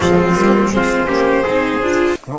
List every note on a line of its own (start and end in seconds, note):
0.00 0.34 F3
0.00 0.34 G#3
0.00 0.73 C4
0.00 0.71 F4
0.34 0.70 G3
0.34 0.71 A#3
0.71 1.08 G#3
0.71 1.06 C4
0.71 1.07 F4
0.71 2.16 C5
1.06 1.44 A#3
1.06 1.43 C#4
1.06 1.42 G4
1.42 1.82 C4
1.42 1.82 D#4
1.42 2.15 G#4
1.82 2.16 D4
1.82 2.16 F4